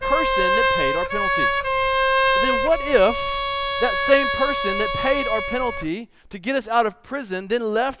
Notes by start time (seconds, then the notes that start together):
0.01 C5
1.09 C#5
1.63 C5
2.70 C#5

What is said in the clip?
person that paid our penalty. But then, what if that same person that paid our penalty to get us out of prison then left